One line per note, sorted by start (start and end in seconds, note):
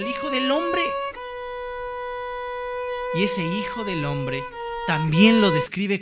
0.00 1.13 C#5
1.14 4.51 B4
4.51 5.07 A#4
5.13 5.66 B4